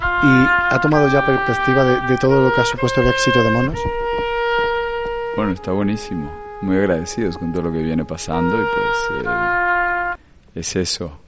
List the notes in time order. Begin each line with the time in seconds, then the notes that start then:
0.00 F4
0.92 G4
2.29 A#4
2.77 C5
3.72 A#4
5.55 G#4
8.31 A#4
9.23 F4